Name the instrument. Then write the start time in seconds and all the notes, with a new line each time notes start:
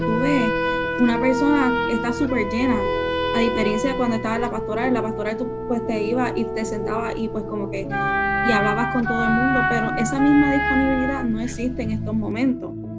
oboe
0.00 B4
1.14 A#4
2.28 B4
4.50 A4
7.89 G4
9.04 F#4
10.16 G#4